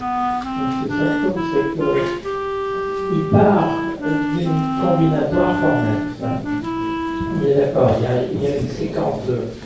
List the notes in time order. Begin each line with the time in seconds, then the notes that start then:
0.00 B3
0.43 C4
0.87 D4
1.33 E4
1.77 F4
2.22 G4
3.52 E4
3.97 D4
4.41 C4
5.27 D4
6.18 C4
6.41 D4
6.61 E4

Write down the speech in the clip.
M. Sato, c'est qu'il part d'une combinatoire formelle. Il est d'accord, il, y a une séquence de,